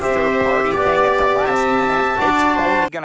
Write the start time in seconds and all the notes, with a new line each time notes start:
0.00 C4 G4 C5 E5
0.71 B3 D5
1.44 C4 E5 A5
2.16 D4 F#4 D5
2.54 C5